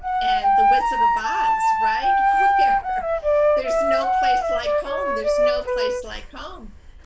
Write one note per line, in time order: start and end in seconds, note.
0.00 0.40 F#5
0.41 0.80 G5
0.80 1.20 A#5
1.22 2.01 A5
2.01 2.81 G5
2.82 3.01 F#5
3.01 3.21 E5
3.22 3.62 D5
3.63 4.02 E5
4.02 4.41 F#5
4.41 4.61 E5
4.63 4.83 D5
4.84 5.23 C#5
5.23 5.63 D5
5.64 6.05 B4